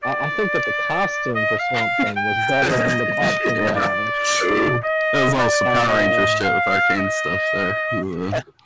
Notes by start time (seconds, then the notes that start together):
0.02 D5
1.34 D#5
1.59 F5
2.15 G5
2.69 D#5
3.74 D5
4.82 D#5
5.37 D5
5.87 D#5
6.43 F5
6.96 D#5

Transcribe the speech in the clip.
I I think that the costume for Swamp Thing was better than the costume Yeah. others. That was all some Power Uh, Ranger shit with arcane stuff there. Uh,